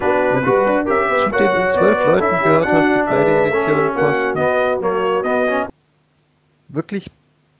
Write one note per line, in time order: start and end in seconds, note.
0.00 0.47 B3
0.00 0.42 D4
0.00 0.44 F#4
0.00 0.86 B4
0.44 0.65 G3
0.44 0.86 F#4
0.44 0.84 B4
0.65 0.87 D4
0.84 1.08 C#4
0.84 1.29 G4
0.84 1.06 A#4
0.84 1.31 E5
1.08 1.30 B3
1.08 1.32 B4
1.31 1.53 A#3
1.31 2.19 F#4
1.31 1.97 C#5
1.31 1.75 F#5
1.55 1.74 F#3
1.74 2.18 B3
1.74 2.19 D5
1.97 2.16 B4
2.16 2.63 C#4
2.16 2.63 E4
2.16 2.37 A4
2.16 2.61 E5
2.40 2.62 G4
2.61 3.51 D4
2.61 3.08 D4
2.61 3.07 F#4
2.61 3.05 F#5
3.06 3.49 G#3
3.06 3.53 B4
3.06 3.93 E5
3.49 3.93 A3
3.49 4.37 C#4
3.49 3.71 A4
3.71 3.93 G4
3.95 4.37 A#3
3.95 5.70 F#4
3.95 4.34 F#5
4.34 4.80 B3
4.34 4.78 D#5
4.80 5.23 F#3
4.80 5.24 A#3
4.80 5.23 C#5
5.23 5.67 B3
5.23 5.47 B3
5.23 5.67 D#5
5.47 5.69 C#4